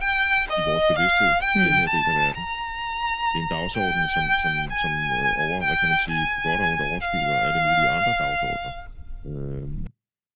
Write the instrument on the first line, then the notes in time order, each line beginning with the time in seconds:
violin
0.00 G5
0.49 D#5
0.96 F5
1.40 G5
1.86 A5
2.34 A#5
3.74 G5
4.70 G#5
5.60 G5
6.08 G#5
7.00 F5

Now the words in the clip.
i vores bevidsthed Mm. i den her del af verden. Det er en dagsorden, som, som, som uh, over, hvad kan man sige, på godt og ondt overskygger alle mulige andre dagsordner. Uh,